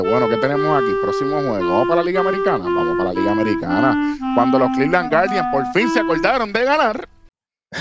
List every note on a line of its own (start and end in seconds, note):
0.00 0.51 A4
0.51 1.55 G4
1.56 2.08 F4
2.12 2.61 G4
2.61 3.11 F4
3.11 3.63 E4
3.65 4.17 D4
4.17 4.95 C4
4.97 5.09 B3
5.09 5.22 A3
5.23 5.75 B3
5.77 6.29 E4